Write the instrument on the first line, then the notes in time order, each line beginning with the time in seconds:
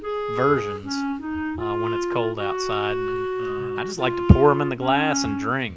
clarinet
0.00 G#4
0.83 C#4
1.19 D#4
1.56 F4
2.35 F#4
3.96 F4
4.76 C#4